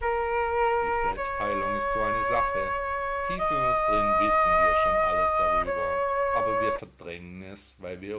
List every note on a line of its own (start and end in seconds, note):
0.01 1.14 A#4
1.16 3.38 C#5
3.38 5.64 D#5
5.64 6.78 C#5